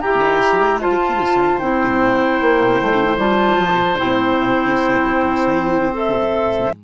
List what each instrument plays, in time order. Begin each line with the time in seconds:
0.00 bassoon E4, oboe G4, clarinet G4, flute A#5
0.80 clarinet F4, bassoon F4, oboe C5, flute A5
1.58 bassoon C4, clarinet E4, flute G5
2.41 bassoon A#3
2.81 bassoon A3
3.17 bassoon G3, clarinet F4, flute A5
3.58 bassoon F3
3.96 bassoon C4, clarinet E4, flute G5
5.93 clarinet A4, flute E5